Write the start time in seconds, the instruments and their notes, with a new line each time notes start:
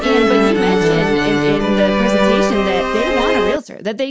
0.00 cello A3, viola C#4, violin A4 E5
0.29 cello G3
0.53 cello F#3, viola D4, violin F#5
0.81 cello E3
1.09 cello D3
1.59 cello G3, violin B4 D5
1.97 viola G4
2.49 cello C4, violin C5 D#5
3.06 viola G#4